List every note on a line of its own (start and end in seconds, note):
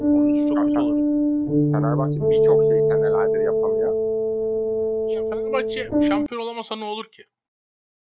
0.00 1.47 D4
1.47 2.19 D3
2.19 5.90 A3
5.91 6.26 D4